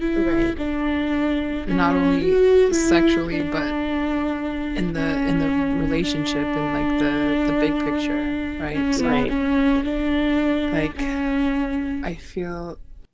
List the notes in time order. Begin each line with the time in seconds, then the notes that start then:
0.00 E4
0.58 D4
1.69 C#4
2.21 F#4
2.71 E4
3.31 D4
4.94 C#4
6.01 D4
8.73 C#4
8.99 B3
9.29 C#4
9.84 D4
10.96 C#4